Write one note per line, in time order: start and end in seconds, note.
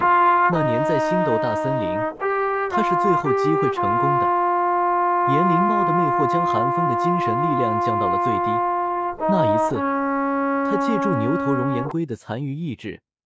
0.00 0.53 F4
0.53 2.15 D#4
2.20 2.71 G4
2.71 3.24 F4
3.24 3.76 G4
3.76 9.16 F4
9.19 9.73 D#4
9.73 11.89 C#4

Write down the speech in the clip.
那年在星斗大森林，他是最后机会成功的。炎灵猫的魅惑将寒风的精神力量降到了最低。那一次，他借助牛头熔岩龟的残余意志，